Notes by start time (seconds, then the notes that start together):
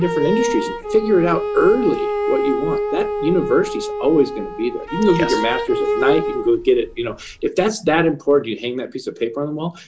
0.00 A#4
0.81 G#4
4.86 A#4
5.68 G#4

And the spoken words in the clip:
different industries and figure it out early what you want. That university is always going to be there. You can go yes. get your master's at night. You can go get it. You know, if that's that important, you hang that piece of paper on the wall,